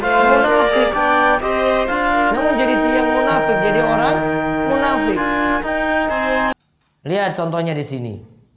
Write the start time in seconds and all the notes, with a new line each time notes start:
0.00 A3 F4 C5 F5
0.46 A#3 A#4 D5
0.71 G#4
0.92 B3 D4 D5 G5
1.40 C4 G4 C5 D#5
1.86 D4 F4 F5
2.12 A#4
2.34 D#4 G5
3.30 D#3
4.71 D#4
5.15 D4 F4 G#5
5.62 D#4 G5
6.08 C4 C5 G#5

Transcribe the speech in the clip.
munafik. Namun jadi tiang munafik, jadi orang munafik. Lihat contohnya di sini.